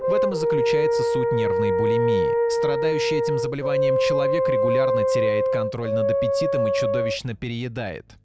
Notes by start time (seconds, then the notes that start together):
0.00 C5
0.31 A#4
3.60 C5
5.81 C#5